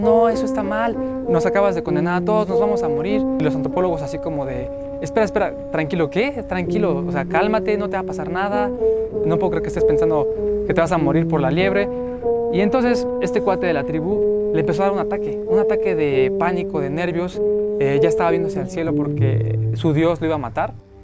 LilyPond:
\new Staff \with { instrumentName = "tuba" } { \time 4/4 \tempo 4 = 97 ais8 c'8 cis'8 c'8 ais4 f4 | ais4 c'4 cis'2~ | cis'2~ cis'8. f4 fis16~ | fis4.~ fis16 b8 a8 gis4 a16~ |
a8. gis8 fis8 e4 b4 ais16~ | ais8. b2 gis4~ gis16~ | gis4 a4 g4 fis4 | gis4 a8 g8 fis8 d8 a,4 | }